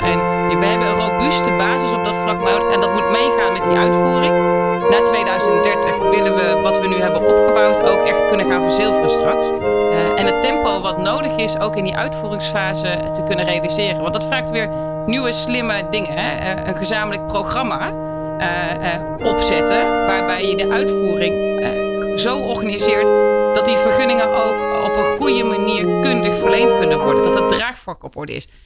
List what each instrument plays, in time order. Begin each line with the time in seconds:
0.00 tuba F3, trombone F4, saxophone A4, violin C5
2.38 tuba A#3, saxophone A#4, violin C#5
3.57 tuba F3, saxophone A4, violin C5
4.80 tuba A#3, saxophone A#4, violin C#5
5.38 tuba G#3
5.98 tuba G3, trombone D#4, violin D#5
7.17 tuba G#3, saxophone G#4, violin C5
7.80 tuba A#3, violin D5
8.40 tuba C4, saxophone G4, violin D#5
9.00 tuba A#3
9.60 tuba G#3, saxophone C5, violin F5
10.18 tuba A#3, trombone D4, saxophone A#4
10.79 tuba D#3, trombone D#4, violin G5
19.20 tuba A#3, trombone D4, violin F5
20.38 tuba G3, trombone D#4, violin D#5
22.78 tuba G#3, saxophone G#4, violin C5
24.57 violin C#5
25.20 tuba G3, saxophone A#4, violin D#5
25.77 tuba F3, saxophone G#4
26.39 tuba G3, trombone A#3, saxophone A#4
27.00 tuba G#3, trombone C4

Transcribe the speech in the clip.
En we hebben een robuuste basis op dat vlak nodig. En dat moet meegaan met die uitvoering. Na 2030 willen we wat we nu hebben opgebouwd ook echt kunnen gaan verzilveren straks. Uh, en het tempo wat nodig is ook in die uitvoeringsfase te kunnen realiseren. Want dat vraagt weer nieuwe slimme dingen. Hè? Een gezamenlijk programma opzetten waarbij je de uitvoering zo organiseert dat die vergunningen ook op een goede manier kundig verleend kunnen worden. Dat het draagvlak op orde is.